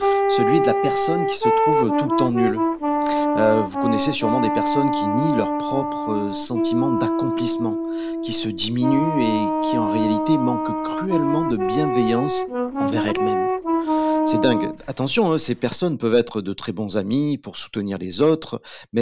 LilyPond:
\new Staff \with { instrumentName = "saxophone" } { \time 4/4 \tempo 4 = 130 g'2. a'4 | d'8 e'8 fis'8 e'8 d'2 | cis'4 d'2.~ | d'2 e'2~ |
e'2. dis'4~ | dis'1 | e'4 fis'2 b8 cis'8 | dis'16 e'16 fis'4 e'8 dis'2 | }